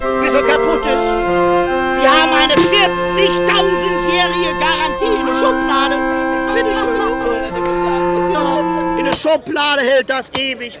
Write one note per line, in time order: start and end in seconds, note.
0.00 0.42 C4
0.00 0.86 G4
0.00 9.15 C5
0.00 0.82 E5
0.42 0.80 A#3
0.80 1.21 A3
0.80 1.66 F5
0.87 2.07 F4
1.25 1.67 F3
1.66 2.51 C4
1.66 2.47 G5
2.07 2.49 E4
2.47 4.99 F3
2.47 4.99 F4
2.47 4.97 A5
4.98 7.49 C4
4.98 7.49 E4
4.98 7.48 G5
7.49 9.15 F3
7.49 8.34 F4
7.49 9.15 A5
8.34 9.15 E4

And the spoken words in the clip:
Bis er kaputt ist. Sie haben eine 40.000-jährige Garantie in der Schublade. Bitte schön. Ja, in der Schublade hält das ewig.